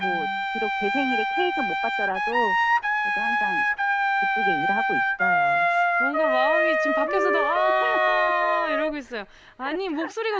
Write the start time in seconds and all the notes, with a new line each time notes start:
0.00 G5
2.13 G#5
2.32 A#5
2.82 G#5
3.77 G5
5.18 F5
6.13 D#5
7.07 D5
7.54 D#5